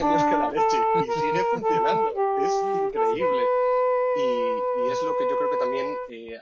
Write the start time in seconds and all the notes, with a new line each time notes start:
0.00 D4
0.55 A4
1.05 A#4
1.60 A4
2.12 G4
2.93 A4
3.18 B4